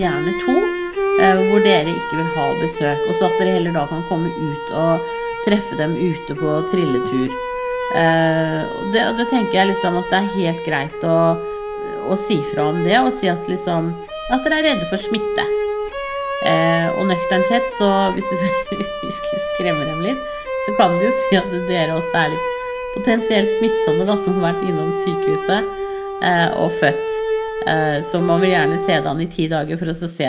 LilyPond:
\new Staff \with { instrumentName = "violin" } { \time 4/4 \tempo 4 = 66 f'4 g'8 a'8 ais'4 a'4 | ais'2. fis'4 | b'4 ais'2. | gis'2.~ gis'8 dis''8~ |
dis''8 gis'4 cis''4 c''4 ais'8 | c''8 d''2 c''4 b'8~ | b'4. a'4 g'4.~ | g'4 a'2 g'4 | }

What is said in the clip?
gjerne to. Eh, hvor dere ikke vil ha besøk. Og så at dere heller da kan komme ut og treffe dem ute på trilletur. Eh, og det, det, tenker jeg liksom at det er helt greit å, å si fra om det, og si at liksom at dere er redde for smitte. Eh, og nøkternt sett, så hvis du virkelig skremmer dem litt, så kan du jo si at dere også er litt potensielt smittsomme, da, som har vært innom sykehuset eh, og født. Eh, så man vil gjerne se det an i ti dager for å se